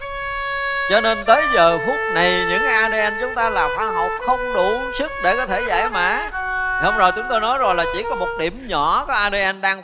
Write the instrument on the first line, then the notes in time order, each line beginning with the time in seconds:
oboe
0.00 C#5
1.25 D5
1.68 A4
3.38 B4
3.79 A4
4.20 B4
5.05 C#5
5.48 B4
5.70 A4
5.90 G#4
6.31 F#4
7.60 B4
8.02 A#4